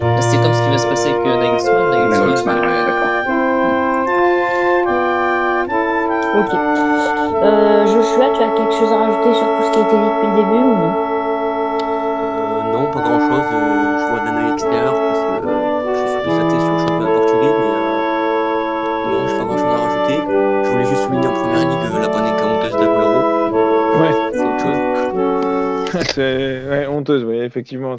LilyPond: <<
  \new Staff \with { instrumentName = "clarinet" } { \time 4/4 \tempo 4 = 74 d''4. dis''8 f''4 g''4~ | g''4 a''4 g''4 a''8 g''8 | fis''4 e''2.~ | e''1 |
fis''2 e''4 d''4~ | d''4 cis''2. | d''4 b'4 cis''4 d''4 | e''4 cis''4 b'4 a'4 | }
  \new Staff \with { instrumentName = "saxophone" } { \time 4/4 ais'2 c''4 d''4 | c''2 d''4 a'4~ | a'1~ | a'1~ |
a'1 | gis'4 a'2.~ | a'4 g'2 a'4 | b'4 a'4 fis'2 | }
  \new Staff \with { instrumentName = "saxophone" } { \time 4/4 f'1 | e'4 f'2 e'4 | d'4 cis'2.~ | cis'1 |
d'2 cis'4 d'8 fis'8 | e'1 | d'2 e'4 a4 | e'2 d'4 cis'4 | }
  \new Staff \with { instrumentName = "tuba" } { \time 4/4 ais,4 ais4 a4 ais4 | c'4 f'4 b4 cis'4 | d'4 a2.~ | a1 |
d'2 a4 b4 | e4 a2~ a8 g8 | fis4 g4 fis8 e8 fis4 | gis4 a4 b4 fis4 | }
>>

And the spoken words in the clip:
Là, c'est comme ce qui va se passer avec euh, Nagelsmann. Nagelsmann, Nagelsmann, ouais, d'accord. Ok. Euh, Joshua, tu as quelque chose à rajouter sur tout ce qui a été dit depuis le début ou non? Euh, non, pas grand-chose. Euh, je vois d'un œil extérieur parce que euh, je suis plus axé sur le championnat portugais, mais euh, non, j'ai pas grand-chose à rajouter. Je voulais juste souligner en première ligue la panenka honteuse d'Agüero, mais euh, Ouais. c'est autre chose. C'est ouais, honteuse, oui, effectivement.